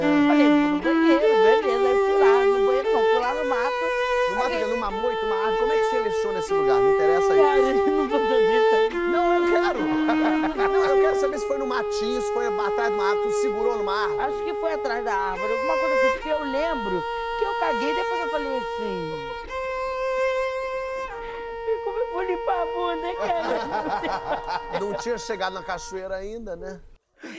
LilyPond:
\new Staff \with { instrumentName = "violin" } { \time 4/4 \tempo 4 = 74 d'4 e'8 a'8 g'4. a'8 | b'2 a'2 | g'2 a'4 f'4 | dis'4 g'4 gis'2~ |
gis'2. c''4 | ais'1 | c''2 ais'2~ | ais'1 | }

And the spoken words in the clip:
Falei, vou no banheiro, beleza. Aí eu fui lá. No banheiro não, fui lá no mato. No mato, numa moita, uma árvore, como é que seleciona esse lugar? Me interessa isso. Cara, não vou dar detalhe. Não, eu quero. Não, eu quero saber se foi no matinho, se foi atrás de uma árvore, tu segurou numa árvore. Acho que foi atrás da árvore, alguma coisa assim. Porque eu lembro que eu caguei e depois eu falei assim. Como eu vou limpar a bunda, cara? Não tinha chegado na cachoeira ainda, né?